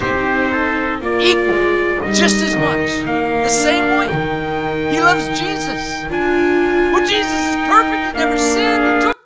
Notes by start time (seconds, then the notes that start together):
0.00 C4 D#4 G4 C5
0.52 A4
1.00 A#3 F4 A#4 D5
1.48 G#3
2.01 G3 D#4 D#5
2.56 D#3
3.05 A#3 F5
3.57 D4
4.07 D#3 D#4 G5
6.09 D4 F4 G#5
7.11 D#4 G5
8.13 A#3 D4 F5
8.64 G#4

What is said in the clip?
you equal, just as much, the same way. He loves Jesus. Well, Jesus is perfect. He never sinned. He took